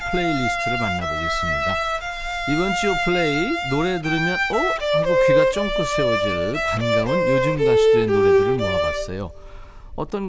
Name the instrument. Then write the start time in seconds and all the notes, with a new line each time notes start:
violin
0.00 F5
1.01 E5
2.00 F5
4.04 G5
4.52 E5
4.80 D5
5.04 C5
5.53 D5
6.53 E5
6.80 D5
7.06 C5
7.58 A4
8.07 G4
8.58 D5